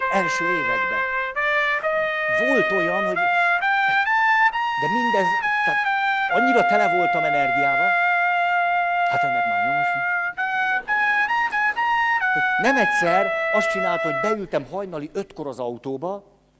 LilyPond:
\new Staff \with { instrumentName = "trumpet" } { \time 4/4 \tempo 4 = 133 c''2. d''4 | dis''2. f''4 | g''4 a''4 ais''2 | gis''4 g''4 f''2~ |
f''1~ | f''2. fis''4 | gis''4 ais''8 gis''8 ais''4 fis''4 | gis''4 e''2. | }